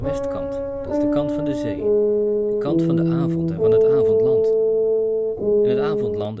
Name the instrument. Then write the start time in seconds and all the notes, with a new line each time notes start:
tuba
0.02 C#4
0.89 D4
1.78 G#3
2.66 E3
3.57 A3
5.40 G#3